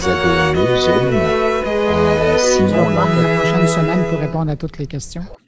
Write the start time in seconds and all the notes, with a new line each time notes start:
0.00 A#3 F#4 C#5 F#5
0.54 B3 B4 D#5
1.07 A3 E5
1.64 G#3 G#4 D#5
2.18 B3 A4
2.42 F#4
2.70 E3 G#4 E5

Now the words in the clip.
zone. Euh, sinon, l'enquête... la prochaine semaine pour répondre à toutes les questions.